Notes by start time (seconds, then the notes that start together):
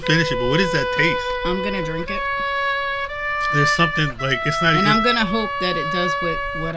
0.02 B4
2.06 C#5
3.08 D5
4.18 E5
5.18 C#5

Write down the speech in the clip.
finish it, but what is that taste? I'm gonna drink it, There's something like it's not. and I'm gonna hope that it does what what